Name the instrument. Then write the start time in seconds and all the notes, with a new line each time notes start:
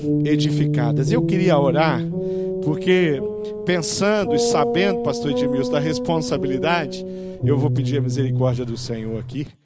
tuba
0.00 D3
1.07 E3
2.11 F#3
3.16 G#3
4.24 A#3
5.28 B3
6.33 F#3
7.41 B2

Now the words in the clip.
edificadas. Eu queria orar, porque pensando e sabendo, pastor Edmilson, da responsabilidade, eu vou pedir a misericórdia do Senhor aqui.